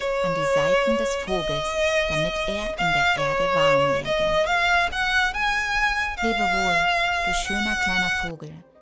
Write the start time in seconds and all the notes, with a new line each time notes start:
0.00 C#5
1.27 D#5
2.78 F5
3.17 C#5
4.04 D#5
4.46 F5
4.92 F#5
5.33 G#5
6.17 F5
7.44 F#5